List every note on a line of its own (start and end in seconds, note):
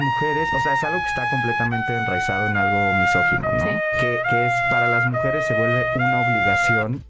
0.00 0.83 A#5
0.83 1.69 G#5
1.71 2.53 F#5
2.53 3.39 F5
3.42 4.24 D#5
4.24 5.09 F5
5.13 5.98 D#5
5.98 6.83 F5